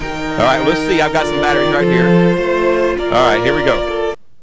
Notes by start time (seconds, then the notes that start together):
0.00 D#3 D#4 A#4 G5
1.18 D3 F4 D5
1.49 D#3
1.77 F3 A4 C5
2.37 A3 C5
2.97 A#3 A#4 D5
3.88 A4